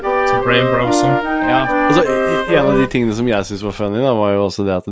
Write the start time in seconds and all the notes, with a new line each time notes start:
0.00 B3 G4 D5 G5
0.40 C4 C5 D#5
0.81 D4 F4 A#4 F5
1.22 D#4 G5
1.41 C5
1.65 B3 D4 D5
2.04 C4 G4 C5 D#5
2.45 F3 G#4 D5
2.63 G3 G4 B4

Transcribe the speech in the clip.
Så Brave Browser. Ja. Altså, en av de tingene som jeg syntes var funny, da, var jo også det at